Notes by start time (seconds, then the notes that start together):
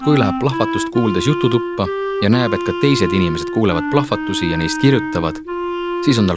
0.00 C4
0.49 E4
0.91 F4
1.82 G4
2.29 F4
3.65 D4
4.07 D#4
5.44 F4